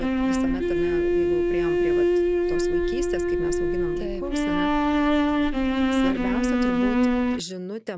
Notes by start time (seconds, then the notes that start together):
0.00 C4
0.60 F4
4.31 D4
5.52 C4
6.15 B3